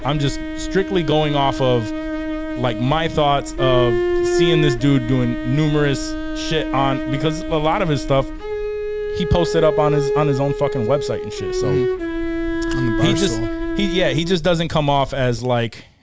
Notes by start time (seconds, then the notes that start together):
0.00 D#4
3.57 F4
4.79 D#4
8.39 G#4
11.37 F#4
11.97 E4